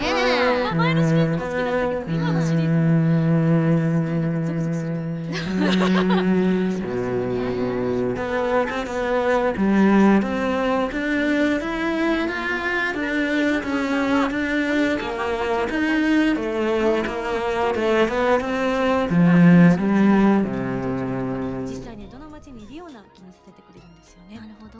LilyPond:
\new Staff \with { instrumentName = "cello" } { \time 4/4 \tempo 4 = 88 b4 e4 b4 e4~ | e1 | fis2 b,2 | b8. c'16 b4 g4 c'4 |
d'4 e'4 f'4 d'4 | cis'4 d'4 ais4 dis'4 | a4 ais4 a8 b8 c'4 | f4 g4 c2 | }